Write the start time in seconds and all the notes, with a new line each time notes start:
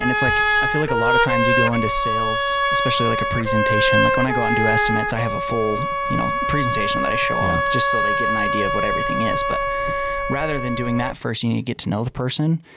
0.00 G#4
0.87 A#4
1.27 C5
1.71 C#5
3.44 C5
4.28 G#4
5.15 C#5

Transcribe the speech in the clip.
And it's like, I feel like a lot of times you go into sales, especially like a presentation. Like when I go out and do estimates, I have a full, you know, presentation that I show Yeah. them just so they get an idea of what everything is. But rather than doing that first, you need to get to know the person.